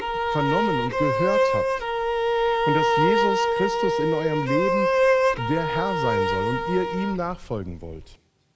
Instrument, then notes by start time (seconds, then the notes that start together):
violin
0.00 A#4
0.91 C5
1.80 A#4
4.46 C5
5.36 A#4